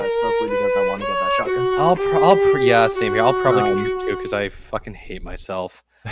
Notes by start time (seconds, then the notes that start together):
0.00 A#4
0.48 B4
1.00 C#5
1.46 F#4
1.97 G4
2.94 F#4